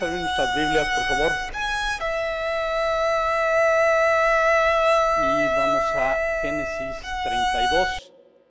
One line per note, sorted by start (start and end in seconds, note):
0.00 1.50 F#5
1.53 2.00 G#5
2.00 7.00 E5
7.02 7.99 F#5